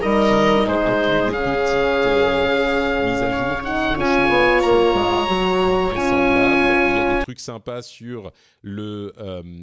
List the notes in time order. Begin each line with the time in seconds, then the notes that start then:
0.00 G3 D#4 A#4 D#5
0.66 G#3 G#4 C5
1.30 C#3 C#4 F5
3.31 C#5
3.63 D#4 F#5
3.95 C#4 F4 G#5
4.28 B3
4.62 A#3 A#5
4.94 G#3
5.26 F#3 F#4
5.92 C#4 F4 G#5